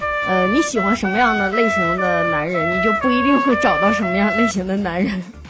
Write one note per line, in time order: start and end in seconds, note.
0.00 0.74 D5
0.75 1.00 E5
1.02 1.51 F#5
1.51 1.97 E5
1.97 2.47 D5
2.53 3.00 E5
3.00 3.50 C#5
3.50 4.00 D5
4.01 4.51 E5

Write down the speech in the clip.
呃，你喜欢什么样的类型的男人，你就不一定会找到什么样类型的男人，